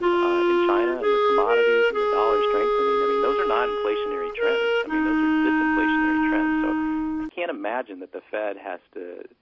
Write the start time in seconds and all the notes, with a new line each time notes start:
0.00 F4
0.99 G#4
1.45 A#4
1.92 G#4
4.37 A#4
4.86 D#4